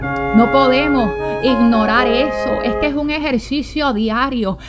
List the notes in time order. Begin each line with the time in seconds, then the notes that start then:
0.00 C#3 C#4 G#4 F5
0.97 G#5
1.18 D#4
1.46 C#4 F4 C#5
1.71 F#4
1.94 G#3 G#4 C5 D#5